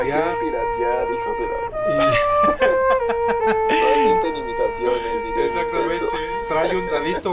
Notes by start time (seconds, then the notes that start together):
0.00 A#4
1.71 D#5
2.12 D5
2.59 C5
2.99 A#4
3.40 A4
4.24 A#4